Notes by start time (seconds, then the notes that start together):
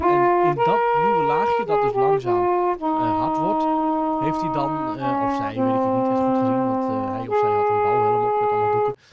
0.00 F4
0.56 A#4
1.65 G#4
1.91 G4
2.21 F4
2.77 D#4
4.96 C#4
5.52 C4
7.27 G#4